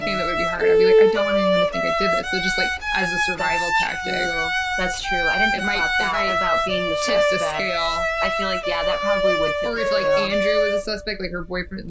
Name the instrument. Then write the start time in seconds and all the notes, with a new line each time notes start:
violin
0.00 E5
0.60 A4
1.15 D5
1.72 E5
2.23 F#5
2.81 G#5
3.38 A5
3.88 F#5
5.03 G5
5.58 F#5
6.13 E5
6.69 D5
7.53 E5
8.63 D5
9.76 C#5
10.29 D5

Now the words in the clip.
thing that would be hard. I'd be like, I don't want anyone to think I did this. So just like as a survival That's tactic. True. That's true. I didn't think might- about that about being the tip the suspect. scale. I feel like yeah, that probably would tip. Or the if like. Andrew was a suspect, like her boyfriend,